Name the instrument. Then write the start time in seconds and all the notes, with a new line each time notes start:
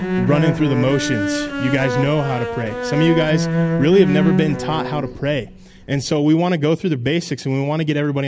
cello
0.00 F#3
0.27 E3
0.58 D3
0.89 D4
1.49 C#4
1.78 B3
2.06 A#3
2.67 B3
3.27 E3
3.90 F#3
4.51 B2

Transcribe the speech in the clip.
running through the motions. You guys know how to pray. Some of you guys really have never been taught how to pray. And so we want to go through the basics and we want to get everybody